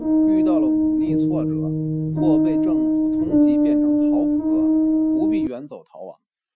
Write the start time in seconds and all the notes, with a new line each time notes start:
0.00 D#4
1.07 D#3
2.16 D#4
3.30 D4
4.38 D#4